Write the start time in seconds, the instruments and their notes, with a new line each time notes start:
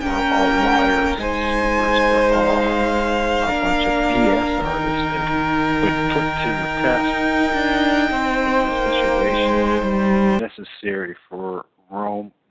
0.00 cello A#3, viola C#4, violin A#4 G5
1.16 cello G#3, viola D#4, violin C5 G#5
2.32 violin F5
3.46 cello A#3, viola D4, violin A#4
4.61 cello D#3, viola D#4, violin G5
6.94 cello D#4
7.52 cello D4
8.10 cello C4, violin C5
8.67 cello A#3
9.29 cello G#3
9.82 cello G3